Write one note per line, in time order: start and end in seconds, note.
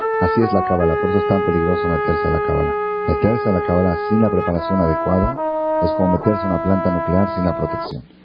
0.00 0.41 A4
0.41 0.79 F#4
0.79 4.54 G#4
4.54 5.36 E4
5.36 6.19 D#4
6.22 7.89 E4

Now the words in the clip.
Así es la cábala, por eso es tan peligroso meterse a la cábala. Meterse a la cábala sin la preparación adecuada es como meterse a una planta nuclear sin la protección.